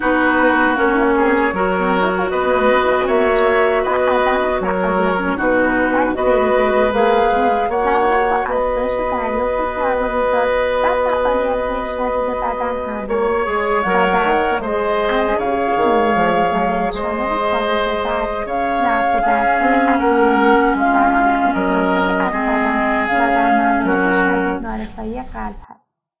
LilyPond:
<<
  \new Staff \with { instrumentName = "flute" } { \time 4/4 \tempo 4 = 78 b'4 cis''2 dis''4 | e''4 dis''4 cis''4 b'4 | dis''4 f''4 fis''4 dis''4~ | dis''1~ |
dis''4 cis''4 fis''4 dis''4 | f''2 dis''2 | f''2 fis''4 f''4 | dis''2 f''4 ais'4 | }
  \new Staff \with { instrumentName = "oboe" } { \time 4/4 fis'4. gis'8 ais'4 b'4 | cis''4 b'4 ais'4 fis'4 | b'2 cis''4 b'4~ | b'1~ |
b'4 cis''2 c''4 | cis''2 c''2 | cis''4 gis'4 ais'4 f'4 | ais'4 gis'2 fis'4 | }
  \new Staff \with { instrumentName = "clarinet" } { \time 4/4 dis'4 cis'4 fis'2~ | fis'2~ fis'8. cis'16 dis'4 | fis'4 gis'4 fis'2~ | fis'1~ |
fis'4. gis'8 ais'4 gis'4~ | gis'1~ | gis'4 cis'2.~ | cis'4 c'4 cis'2 | }
  \new Staff \with { instrumentName = "bassoon" } { \time 4/4 b4 ais4 fis4 b4 | ais4 b4 fis4 b,4 | b4 ais8 gis8 ais4 b4~ | b1~ |
b4 ais8 gis8 fis8 dis8 gis4 | cis8 dis8 f8 fis8 gis2 | cis4 cis'8 c'8 ais4 gis4 | fis4 gis4 cis4 fis4 | }
>>